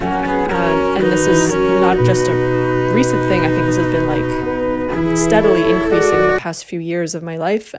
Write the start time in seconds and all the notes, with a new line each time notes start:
0.00 F#3 A#3 C#4 F#4
0.25 B3 G#4
0.49 C#4 F#4 A#4
0.97 D#3 D#4 B4
1.26 E3
1.47 F#3 C#4 A#4
1.93 D#4 B4
1.99 B2
4.40 B3
4.90 E3 E4 G#4
5.39 A3 A4 C#5
5.89 G#3 F#4 D5
6.16 F#3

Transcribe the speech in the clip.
Uh, and this is not just a recent thing. I think this has been like steadily increasing the past few years of my life.